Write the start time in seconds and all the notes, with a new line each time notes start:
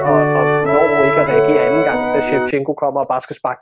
0.00 D3 F#4 A4 D5
0.63 C#4 E4 E5
1.27 A3 C#5 F#5
1.89 B3 D#4 B4
2.25 F#4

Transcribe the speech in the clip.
og, og når ikke at reagere anden gang, da Shevchenko kommer og bare skal sparke